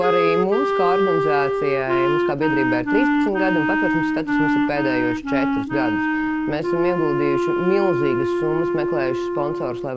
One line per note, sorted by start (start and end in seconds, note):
0.00 0.47 G#4
0.49 1.86 G4
1.86 2.33 F4
2.38 2.83 D#4
2.83 3.30 D4
3.31 4.23 D#4
4.23 4.71 D4
4.72 5.19 D#4
5.22 5.66 C#4
5.66 6.60 D#4
6.60 9.89 F4